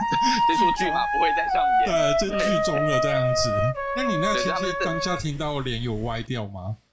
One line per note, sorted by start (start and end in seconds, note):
0.00 0.75 A#5
0.76 1.49 G#5
1.49 1.86 F#5
1.87 2.25 E5
2.28 3.74 D#5
3.74 5.24 C#5